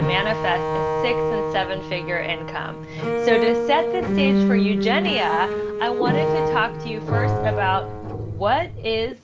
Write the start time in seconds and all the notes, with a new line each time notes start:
0.00 D#3
3.02 A#3
4.05 G3
5.08 G#3
6.08 D#3
7.10 G#2